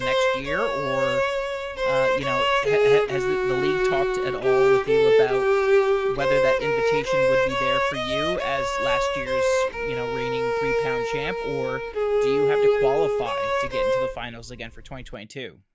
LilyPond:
\new Staff \with { instrumentName = "violin" } { \time 4/4 \tempo 4 = 136 c''4 cis''2. | c''4 cis''4 gis'4 fis'4~ | fis'2 g'4 a'4 | g'2 c''4 ais'4 |
c''4 cis''4 dis''4 cis''4~ | cis''4 c''4 ais'2~ | ais'2. gis'4~ | gis'2 cis''4 c''4 | }